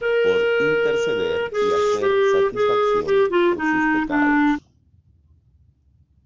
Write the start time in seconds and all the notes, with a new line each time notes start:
0.01 A#4
1.52 G#4
2.00 G4
2.53 G#4
3.05 G4
3.30 F4
3.55 D#4
4.07 D4